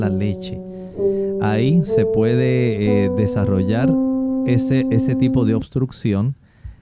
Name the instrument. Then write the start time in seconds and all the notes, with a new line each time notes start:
tuba
0.00 F#3
0.97 G3
1.87 A3
2.85 B3
3.77 C4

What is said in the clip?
la leche. Ahí se puede eh, desarrollar ese, ese tipo de obstrucción